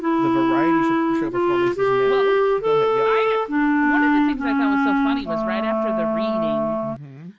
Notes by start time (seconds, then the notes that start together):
0.00 E4
1.30 F4
1.75 G4
2.61 A4
3.48 D4
4.36 C#4
5.24 A3